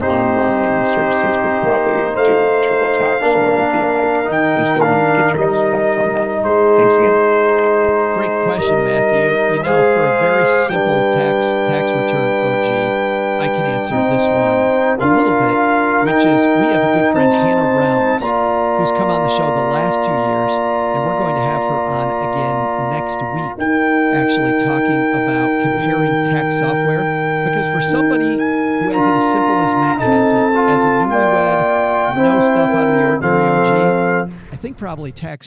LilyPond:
<<
  \new Staff \with { instrumentName = "trumpet" } { \time 4/4 \tempo 4 = 56 c''2 f''2 | g''8 f''8 dis''4 c''2 | dis''4 f''4 g''2~ | g''2 f''4 g''4 |
a''4 ais''2.~ | ais''2 g''2~ | g''2~ g''8 gis''8 ais''4 | a''4 g''2 f''4 | }
  \new Staff \with { instrumentName = "horn" } { \time 4/4 g'2 c''4 ais'4~ | ais'2 gis'2 | ais'4 c''4 b'2~ | b'4 c''4 ais'2 |
c''4 d''2.~ | d''2 ais'2~ | ais'1 | a'4 d''4 c''8 ais'8 a'4 | }
  \new Staff \with { instrumentName = "trombone" } { \time 4/4 dis'2. d'4 | dis'8 d'8 dis'2.~ | dis'4 gis'4 d'2~ | d'4 dis'4 f'4 dis'4~ |
dis'4 f'2.~ | f'2 dis'2~ | dis'2. f'4 | dis'8 f'4. e'4 c'4 | }
  \new Staff \with { instrumentName = "tuba" } { \time 4/4 c'4. ais8 a4 ais4 | dis4 g4 gis2 | g4 gis4 g2~ | g4 c'4 d'4 dis'4 |
c'4 ais2.~ | ais2 dis'2 | dis2 dis'4 d'4 | c'4 ais4 c'4 f4 | }
>>